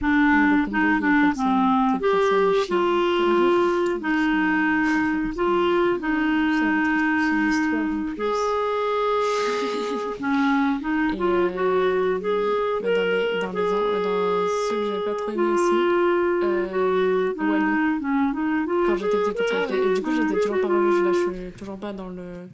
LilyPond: \new Staff \with { instrumentName = "clarinet" } { \time 4/4 \tempo 4 = 90 d'4 dis'8 d'8 c'4 g'4 | f'2 dis'2 | f'4 dis'2.~ | dis'16 gis'2. cis'8.~ |
cis'16 dis'8 f'8 fis'4 gis'4 ais'8.~ | ais'16 gis'2~ gis'8. f'4~ | f'4 fis'4 dis'4 cis'8 dis'8 | f'8 gis'8 ais'8 fis'8 dis'8 gis'16 fis'16 f'4 | }